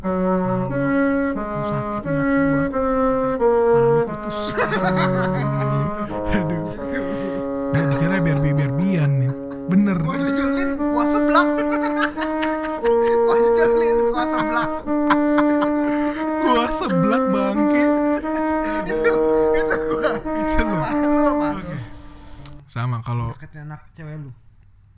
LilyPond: \new Staff \with { instrumentName = "bassoon" } { \time 4/4 \tempo 4 = 89 fis4 cis'4 gis4 cis'4 | c'4 ais4 gis4 fis4 | gis4 gis,4 cis2~ | cis2. cis'4 |
d'2 dis'4 ais4~ | ais4 dis'4 d'2 | dis'4 c'4 d'4 dis'4 | dis2 dis'4 d'4 | }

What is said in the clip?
Kalau lu sakitin anak gua, Oke. pala lu putus. Aduh. Aduh. gitu. Nah, dikira biar biar bian nih. Bener. Gua jojelin kuah seblak. gua jojelin kuah seblak. Gua seblak bangke. itu itu gua. Itu lu. Apa? Lu apa? Lu Oke. Sama kalau deketin anak cewek lu.